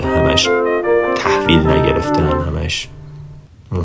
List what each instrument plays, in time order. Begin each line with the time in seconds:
0.00 tuba C4, trombone D#4, horn G4, trumpet D#5
0.41 tuba A3, trombone C4, horn F4, trumpet F5
0.64 trumpet D#5
0.82 trombone A#3, tuba A#3, trumpet D5
1.04 trombone C4
1.23 tuba G3, trombone D4, horn G4, trumpet C5
1.45 trumpet A#4
1.64 tuba C3, trombone D#4, trumpet A4
2.02 tuba D3, trombone D4, horn F#4
2.27 trombone C4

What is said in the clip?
همش تحویل نگرفتن همش اون